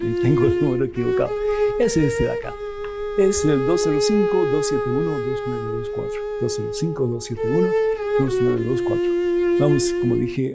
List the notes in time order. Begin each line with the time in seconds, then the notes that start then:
0.00 F4
0.94 F#4
1.25 G#4
1.83 A#4
2.43 G#4
7.36 A4
7.96 G#4
8.27 F#4
8.57 F4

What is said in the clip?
eh, tengo el número equivocado. Es este de acá. Es el 205-271-2924. 205-271-2924. Vamos, como dije,